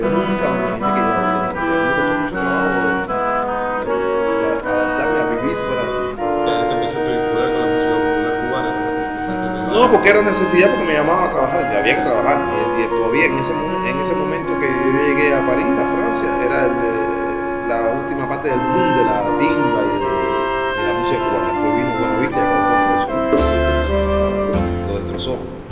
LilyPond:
<<
  \new Staff \with { instrumentName = "flute" } { \time 4/4 \tempo 4 = 78 e'4 b'2 ais'4 | b'4 cis''4 dis''2 | f''4 fis''2.~ | fis''8. gis''2 f''8 fis''8 gis''16~ |
gis''8. ais''2 gis''4~ gis''16~ | gis''1 | a''4 ais''2 a''4~ | a''4 g''4 e''4 d''4 | }
  \new Staff \with { instrumentName = "oboe" } { \time 4/4 b4 e'4 g'4 fis'4 | e'8 dis'8 cis'4 fis'4 b'4 | ais'1~ | ais'8. c''2 gis'4 cis''16~ |
cis''1~ | cis''1 | c''4 ais'4 c''2 | f''4 d''4 c''2 | }
  \new Staff \with { instrumentName = "clarinet" } { \time 4/4 g8 a8 b4 e'8 d'8 cis'4 | b4 fis'8 e'8 dis'4 gis'8 fis'8 | f'4 dis'2.~ | dis'2~ dis'8. cis'8 dis'8 f'16~ |
f'4.~ f'16 fis'4 f'4~ f'16~ | f'1 | dis'4 f'4 g'4 f'4~ | f'8 e'8 d'4 e'8 f'8 g'4 | }
  \new Staff \with { instrumentName = "bassoon" } { \time 4/4 e8 fis8 g8 fis8 e4 fis4 | gis4 ais4 b8 ais8 gis4 | d4 dis2. | fis8. gis2 cis4 cis'16~ |
cis'16 b8 ais8 gis8 fis4 cis'4~ cis'16~ | cis'1 | c'4 d'4 e'4 f'8 e'8 | d'8 c'8 b4 c'4 g4 | }
>>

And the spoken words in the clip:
Yo nunca me imaginé que iba a vivir en María. A mí me costó mucho trabajo el- la- adaptarme a vivir fuera de Cuba. Y ahí te empezaste a vincular con la música popular cubana, con la que le empezaste a llevar. No, porque era necesidad, porque me llamaban a trabajar, ya había que trabajar. Y, y todavía en ese, en ese momento que yo llegué a París, a Francia, era el, eh, la última parte del boom de la timba y de, y la música cubana. Después vino Buenavista y acabó con todo eso, ¿no? Lo destrozó.